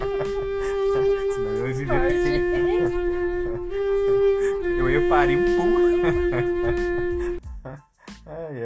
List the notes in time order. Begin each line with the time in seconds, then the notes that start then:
0.00 G4
1.85 F4
3.70 G4
4.62 F4